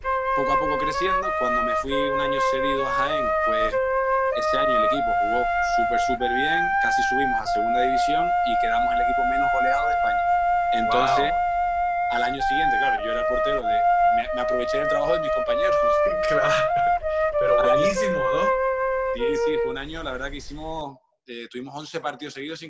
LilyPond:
\new Staff \with { instrumentName = "flute" } { \time 4/4 \tempo 4 = 97 c''4. cis''8 dis''4 c''4~ | c''8 cis''8 dis''4 c''4 dis''4 | f''2 g''2 | f''1~ |
f''1 | g''4 dis''4 f''4 dis''4~ | dis''4 d''4 dis''4 f''8 dis''8 | d''4 c''2 ais'4 | }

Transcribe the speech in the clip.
poco a poco creciendo. Cuando me fui un año cedido a Jaén, pues ese año el equipo jugó súper, súper bien. Casi subimos a segunda división y quedamos el equipo menos goleado de España. Entonces, al año siguiente, claro, yo era el portero de... Me, aproveché del trabajo de mis compañeros. Claro, pero buenísimo, ¿no? Sí, sí, fue un año, la verdad que hicimos, eh, tuvimos 11 partidos seguidos sin